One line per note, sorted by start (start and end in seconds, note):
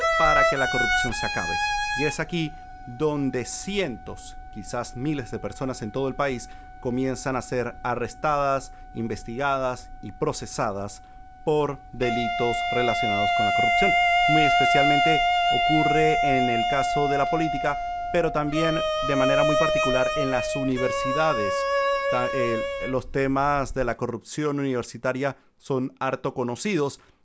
0.00 0.55 E5
0.56 1.10 F#5
1.11 2.18 G#5
2.18 12.00 F#5
12.01 18.52 F5
18.52 20.70 D#5
20.75 22.93 C#5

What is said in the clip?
para que la corrupción se acabe. Y es aquí donde cientos, quizás miles de personas en todo el país comienzan a ser arrestadas, investigadas y procesadas por delitos relacionados con la corrupción. Muy especialmente ocurre en el caso de la política, pero también de manera muy particular en las universidades. los temas de la corrupción universitaria son harto conocidos